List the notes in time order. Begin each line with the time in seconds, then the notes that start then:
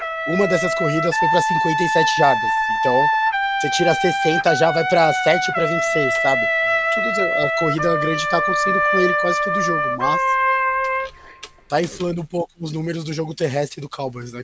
0.00 E5
1.11 A5
3.32 G5
4.45 F#5
5.54 E5
7.77 D5
9.99 C5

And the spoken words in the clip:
Uma dessas corridas foi para 57 jardas. Então, você tira 60, já vai para 7 para 26, sabe? É tudo. A corrida grande tá acontecendo com ele quase todo jogo, mas tá inflando um pouco os números do jogo terrestre do Cowboys, né?